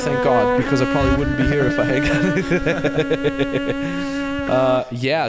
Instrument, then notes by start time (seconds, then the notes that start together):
cello
0.00 B3
0.65 C#4
1.19 D4
2.39 C#4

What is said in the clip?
Thank God, because I probably wouldn't be here if I had got it. uh, yeah.